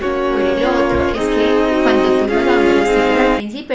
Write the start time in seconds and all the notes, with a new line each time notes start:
0.00 A#3 C#4 F#4 C#5
0.62 F4
1.13 C4 D#4 G#4 D#5
1.70 F#4
2.27 C#4 F4 G#4 F5
2.85 C4 D#4